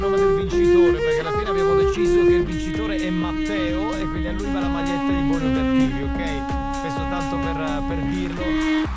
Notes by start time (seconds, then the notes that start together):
0.00 G4
0.51 F4
0.97 A#4
1.24 G#4
1.45 G4
1.96 F4
2.47 D#4
4.43 C#4
5.39 C4
5.90 C#4
8.40 D#4